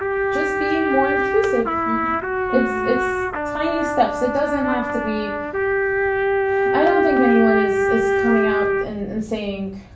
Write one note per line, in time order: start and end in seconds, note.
0.00 1.66 G4
1.66 2.21 E4
2.22 3.33 F#4
3.34 5.53 D4
5.53 8.86 G4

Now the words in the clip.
just being more inclusive Mm-hmm. it's Mhm. it's tiny steps it doesn't have to be i don't think anyone is is coming out and, and saying